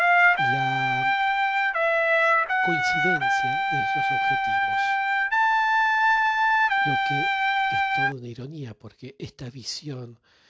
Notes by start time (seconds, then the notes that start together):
0.00 F5
0.37 G5
1.74 E5
2.48 F#5
3.20 G5
5.31 A5
6.69 G5